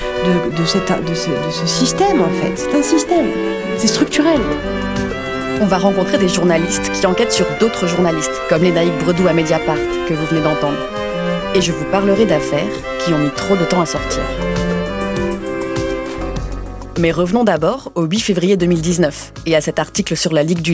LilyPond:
<<
  \new Staff \with { instrumentName = "violin" } { \time 4/4 \tempo 4 = 117 d''4 e''4 d''4 cis''4~ | cis''4 b'4 cis''2 | d''2 e''4 d''4~ | d''8. g''4 f''2 e''16~ |
e''8. f''2. g''16~ | g''8. dis''4 d''4 c''4~ c''16~ | c''4 e''4 f''4 e''4 | d''2 c''2 | }
  \new Staff \with { instrumentName = "violin" } { \time 4/4 b'4 cis''4 b'2 | ais'4 fis'8 gis'8 a'4. g'8 | fis'4 g'2.~ | g'8. b'4 c''4 d''4 c''16~ |
c''4.~ c''16 ais'4. c''8 d''16~ | d''4~ d''16 c''4 b'8 g'4~ g'16~ | g'4 c''4 d''4 c''4~ | c''4 b'4 g'2 | }
  \new Staff \with { instrumentName = "viola" } { \time 4/4 fis'4 g'8 fis'4. g'4 | fis'8 e'8 d'4 e'4 a4 | d'4 b4 c'4 b4~ | b8. d'4 a'4 g'4~ g'16~ |
g'8. c'4 d'8 dis'8 f'4 g'16~ | g'4~ g'16 gis'4 g'16 f'16 e'4~ e'16~ | e'4 g'2. | a'4 g'8 f'8 e'2 | }
  \new Staff \with { instrumentName = "cello" } { \time 4/4 b4 ais4 b4 e4 | fis4 b4 a8 g8 fis8 e8 | d4 g4 c4 g4~ | g4.~ g16 a4 b4 c'16~ |
c'16 ais8 a4 ais8 c'8 d'8 c'8 b16~ | b8. c'8 gis8 f8 g8 c4~ c16~ | c4 c'4 b4 c'4 | f4 g4 c2 | }
>>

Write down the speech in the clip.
de, ce système en fait. C'est un système. C'est structurel on va rencontrer des journalistes qui enquêtent sur d'autres journalistes, comme Lénaïque Bredou à Mediapart, que vous venez d'entendre. Et je vous parlerai d'affaires qui ont mis trop de temps à sortir. Mais revenons d'abord au 8 février 2019 et à cet article sur la Ligue du